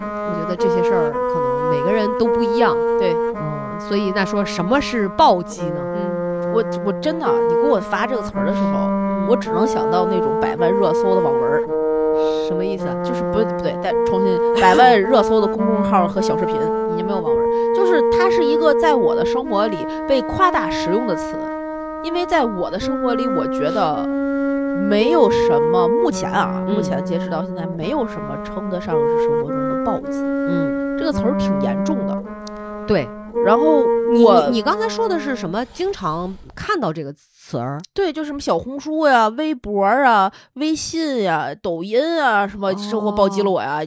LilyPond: \new Staff \with { instrumentName = "bassoon" } { \time 4/4 \tempo 4 = 54 gis8 ais8 b4 ais4 gis4~ | gis4 f4. ais8 gis8 g8~ | g8 a4 ais4 dis4 f8~ | f8 ais4 a8 g8 a4 ais8~ |
ais4. dis'2~ dis'8~ | dis'8 c'4 cis'4 ais4 fis8~ | fis4 gis4 ais8 c'8 cis'4 | g4 gis4 ais4 gis4 | }